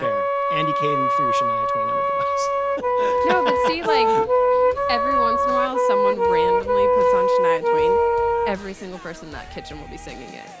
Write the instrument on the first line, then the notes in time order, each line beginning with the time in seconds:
saxophone
0.00 C#5
2.80 B4
3.83 A4
4.26 B4
4.73 C#5
5.72 B4
6.15 A#4
6.65 B4
7.60 A#4